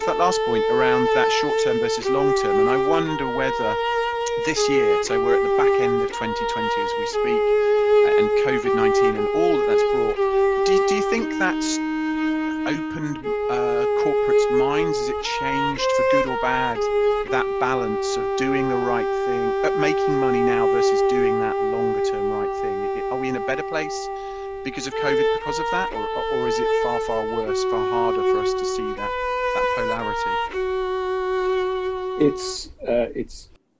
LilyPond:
\new Staff \with { instrumentName = "violin" } { \time 4/4 \tempo 4 = 59 a'2 g'4 ais'4~ | ais'8 gis'8 g'4 ais'4 gis'4~ | gis'8 g'8 gis'4 g'4 dis'4~ | dis'4 gis'2 ais'8 c''8 |
ais'8 gis'8 g'2.~ | g'1~ | g'8 a'8 ais'8 a'4. fis'4~ | fis'8 b'4 ais'8 fis'2 | }